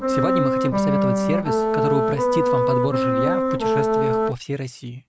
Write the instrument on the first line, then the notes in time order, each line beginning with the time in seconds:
bassoon
0.00 C4
0.71 G3
1.44 A3
2.15 B3
2.90 C4
3.59 A3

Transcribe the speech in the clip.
Сегодня мы хотим посоветовать сервис, который упростит вам подбор жилья в путешествиях по всей России.